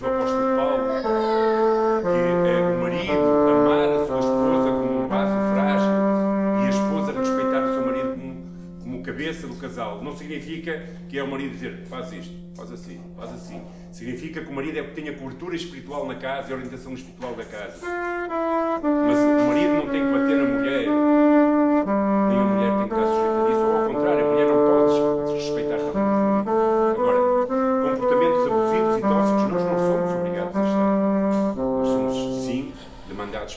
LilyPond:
\new Staff \with { instrumentName = "bassoon" } { \time 4/4 \tempo 4 = 59 c'4 a4 f4 d4 | c4 g2 c'4 | f1~ | f1~ |
f4. f'8 e'8 d'4 cis'8~ | cis'8 d'4 g4 a4 d8~ | d4. g8 a8 b8 c'8 b8 | a8 g8 f4 g4 c4 | }